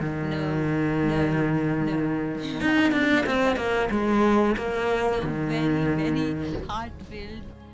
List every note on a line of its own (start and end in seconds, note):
0.00 2.60 D#3
2.60 2.91 D#4
2.91 3.24 D4
3.26 3.56 C4
3.56 3.89 A#3
3.90 4.56 G#3
4.57 5.22 A#3
5.23 6.53 D#3